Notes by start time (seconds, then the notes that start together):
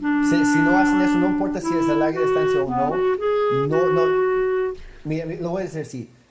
0.00 D4
1.61 E4
2.13 F#4
2.65 B3
2.89 F#4
3.17 G#4
3.68 F#4